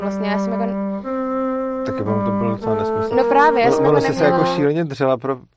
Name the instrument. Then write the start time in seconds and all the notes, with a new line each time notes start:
bassoon
0.00 G3
1.03 C4
2.04 G3
2.61 A3
3.09 A#3
3.61 D#3
4.15 F3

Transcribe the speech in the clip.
Vlastně já jsem jako Taky ono to bylo docela nesmysl. No právě, já jsem ono jako neměla... se jako šíleně dřela pro